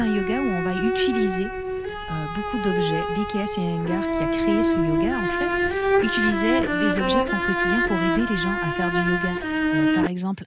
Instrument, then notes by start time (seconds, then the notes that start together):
cello
0.01 F#4
1.84 G#4
3.87 E4
5.11 F4
5.70 G4
6.03 F4
6.32 E4
6.66 D4
6.99 C4
7.27 F4
7.88 E4
8.19 F4
9.41 D#4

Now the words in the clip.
un yoga où on va utiliser euh, beaucoup d'objets. BKS et qui a créé ce yoga, en fait, utilisait des objets de son quotidien pour aider les gens à faire du yoga. Euh, par exemple,